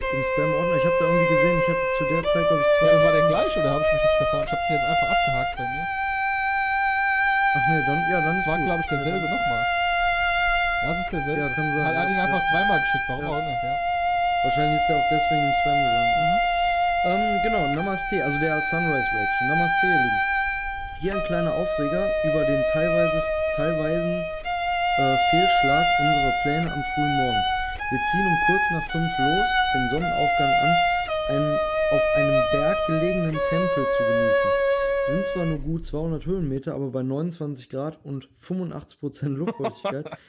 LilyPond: \new Staff \with { instrumentName = "violin" } { \time 4/4 \tempo 4 = 54 c''2 d''4 dis''4 | f''4 g''2. | f''2 g''2 | f''1 |
g''2. dis''4~ | dis''2 f''2 | fis''4 gis''4 fis''4 f''4 | dis''2 cis''2 | }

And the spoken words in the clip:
im Spam-Ordner? Ich habe da irgendwie gesehen, ich hatte zu der Zeit, glaube ich, zwei. Ja, das war der gleiche, oder habe ich mich jetzt vertan? Ich habe den jetzt einfach abgehakt bei mir. Ach nee, dann, ja, dann Das ist war, gut. glaube ich, derselbe dann- nochmal. Ja, es ist derselbe. Ja, kann sein, Hat, hat ja, ihn einfach ja. zweimal geschickt, warum Ja. auch immer, ja. Wahrscheinlich ist er auch deswegen im Spam gelandet. Mhm. Ähm, genau, Namaste, also der Sunrise Rage. Namaste, ihr Lieben. Hier ein kleiner Aufreger über den teilweise, teilweisen äh, Fehlschlag unserer Pläne am frühen Morgen. Wir ziehen um kurz nach fünf los, den Sonnenaufgang an, einem, auf einem Berg gelegenen Tempel zu genießen. Sind zwar nur gut 200 Höhenmeter, aber bei 29 Grad und 85% Luftfeuchtigkeit